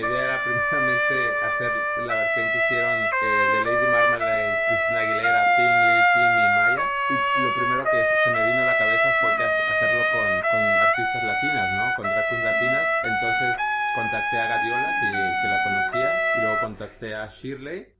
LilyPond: \new Staff \with { instrumentName = "trumpet" } { \time 4/4 \tempo 4 = 115 d''1 | e''2 c''4 d''4 | e''2 f''2~ | f''4 cis''2 dis''4 |
e''2 dis''2 | e''4 fis''2 e''4~ | e''4 fis''4 gis''2~ | gis''4 fis''4. e''4. | }